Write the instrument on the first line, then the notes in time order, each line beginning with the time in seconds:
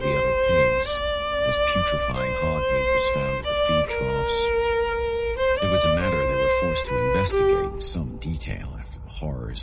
violin
0.00 C5
0.85 D5
2.14 C5
3.44 D5
3.88 A#4
5.36 C5
5.56 D5
5.99 C5
6.86 B4
7.30 G4